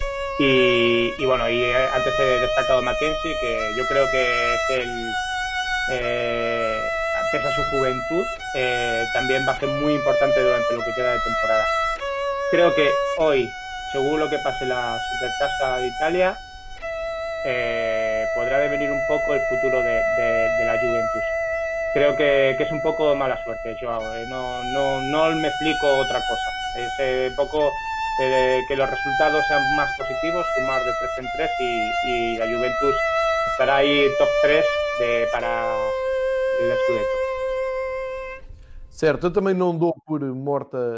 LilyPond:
\new Staff \with { instrumentName = "violin" } { \time 4/4 \tempo 4 = 50 cis''4 dis''2 e''4 | fis''4 e''2 fis''4 | d''4 e''4 cis''4 fis''4~ | fis''2 e''2~ |
e''1 | fis''2. a''4 | g''4 e''4 f''4 e''4 | d''4. c''2~ c''8 | }